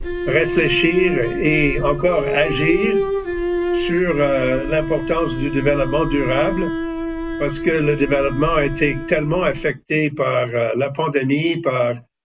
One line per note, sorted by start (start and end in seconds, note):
0.03 2.04 F4
2.04 2.44 G#4
2.44 3.24 G4
3.24 4.05 F4
4.06 9.71 E4